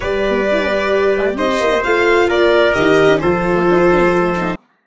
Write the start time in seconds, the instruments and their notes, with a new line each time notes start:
0.00 tuba G3, viola G4, trumpet B4, violin D5
1.37 tuba C4, trumpet C5, violin D#5
1.60 tuba A#3
1.83 tuba A3, viola F4, violin F5
2.28 tuba A#3, trumpet A#4, violin D5
2.73 tuba D#3, viola G4, violin D#5
3.20 tuba F3, viola F4, trumpet A4, violin C5
4.35 viola D#4